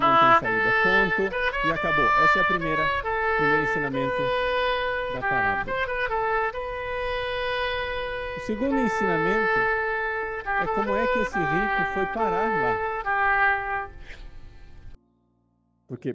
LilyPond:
\new Staff \with { instrumentName = "oboe" } { \time 4/4 \tempo 4 = 138 e'4 a'2 b'8 cis''8 | d''2 cis''4 a'4~ | a'4 b'2. | g'4 c''8 b'8 a'4 b'4~ |
b'1 | a'1 | g'8 a'8 b'4 g'2 | a'2 g'2 | }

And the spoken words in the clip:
não tem saída. Ponto e acabou. Esse é a primeira primeiro ensinamento da parábola. O segundo ensinamento é como é que esse rico foi parar lá. Porque,